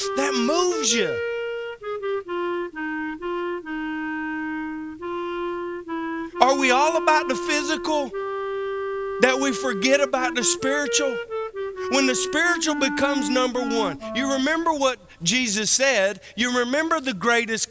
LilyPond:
\new Staff \with { instrumentName = "clarinet" } { \time 4/4 \tempo 4 = 133 g'4. a'8 ais'2 | gis'8 g'8 f'4 dis'4 f'4 | dis'2. f'4~ | f'4 e'4 f'2~ |
f'2 g'2~ | g'2~ g'8 e'8 f'8 a'8 | ais'4 a'8 g'8 fis'4. e'8 | d'2 cis'4 a4 | }